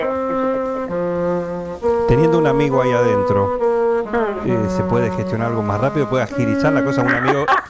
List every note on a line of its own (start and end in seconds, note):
0.00 0.88 C4
0.88 1.77 F3
1.82 2.69 A#3
2.69 3.58 B3
3.58 4.03 A#3
4.04 4.47 G#3
4.47 5.36 F#3
5.37 6.26 G#3
6.30 7.17 C#4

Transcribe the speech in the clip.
en, en sus etiquetas. Teniendo un amigo ahí adentro, Mm. eh, ¿se puede gestionar algo más rápido? ¿Puede agilizar la cosa? Un amigo,